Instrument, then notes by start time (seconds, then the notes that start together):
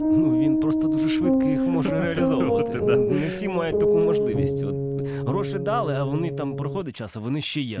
tuba
0.00 D#4
1.23 C4
1.84 C#4
2.17 C4
2.47 A#3
2.80 G#3
3.07 F#3
3.71 G#3
4.33 C#3